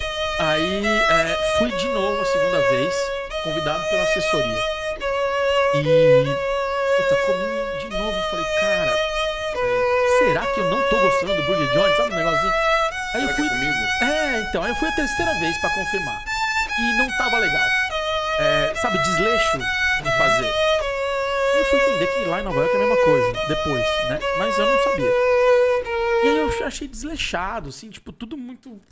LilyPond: \new Staff \with { instrumentName = "violin" } { \time 4/4 \tempo 4 = 72 dis''4 e''8 dis''8 cis''2 | dis''2 cis''4 b'8 cis''8~ | cis''4. dis''2 b'8~ | b'8 cis''4 d''4 e''4 fis''8~ |
fis''4. gis''2 a''8 | gis''8 fis''4 dis''4 e''4 fis''8 | e''8 dis''8 cis''2 b'4 | dis''4 cis''4 b'4 ais'4 | }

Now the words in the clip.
Aí é, fui de novo a segunda vez, convidado pela assessoria. E. Puta, comi de novo. Falei, cara, É será que eu não tô gostando do Burger Joint? Sabe um negócio assim? Aí Será eu é fui. comigo? É, então, aí eu fui a terceira vez pra confirmar. E não tava legal. É, sabe, desleixo em Uhum. fazer. E eu fui entender que lá em Nova York é a mesma coisa, depois, né? Mas eu não sabia. E aí eu achei desleixado, assim, tipo, tudo muito.